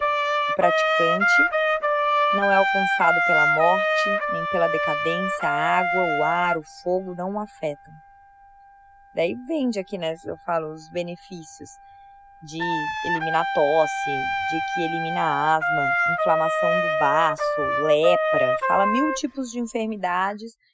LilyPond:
\new Staff \with { instrumentName = "trumpet" } { \time 4/4 \tempo 4 = 100 d''4 dis''4 f''8 dis''8 d''4 | g''4 f''4 dis''4 d''4~ | d''4 f''2 g''4~ | g''1~ |
g''1~ | g''4 a''4 g''2~ | g''2 f''4 dis''4~ | dis''4 d''4 dis''4 c''4 | }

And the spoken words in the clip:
O praticante não é alcançado pela morte, nem pela decadência, a água, o ar, o fogo não o afetam. Daí vende aqui, né, eu falo, os benefícios de eliminar tosse, de que elimina asma, inflamação do baço, lepra, fala mil tipos de enfermidades